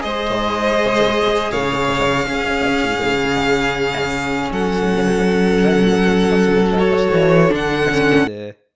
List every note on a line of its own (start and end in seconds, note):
0.00 1.52 G#3
0.00 2.25 G#4
0.00 1.51 C5
0.00 1.51 D#5
1.51 2.26 C#3
1.51 2.26 C#5
1.51 4.51 F5
2.26 3.01 C#4
2.26 6.77 C#4
2.26 4.51 G#4
3.04 4.51 C#3
4.51 7.12 F#3
4.51 8.26 A4
4.51 6.77 F#5
6.77 7.48 F#4
6.77 7.53 C#5
7.12 7.49 E3
7.48 8.27 D3
7.48 7.86 D4
7.55 8.27 F#5
7.91 8.27 C#4